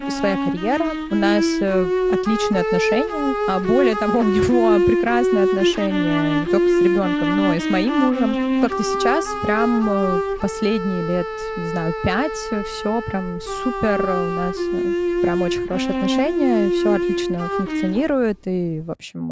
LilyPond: \new Staff \with { instrumentName = "viola" } { \time 4/4 \tempo 4 = 107 cis'4 dis'4 e'4 fis'4 | gis'8 a'4 gis'4 fis'8 gis'8 fis'8 | f'4 fis'4 f'16 dis'16 d'4 f'8~ | f'8 d'4 dis'8 d'8 c'4 g'8~ |
g'8 gis'4 g'4 a'4.~ | a'1 | g'2 f'2 | c'4 f'2 g'8 dis'8 | }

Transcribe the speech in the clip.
своя карьера, у нас э, отличные отношения, а более того, у него прекрасные отношения не только с ребенком, но и с моим мужем. Как-то сейчас прям э, последние лет, не знаю, пять, все прям супер у нас э, прям очень хорошие отношения, все отлично функционирует, и, в общем,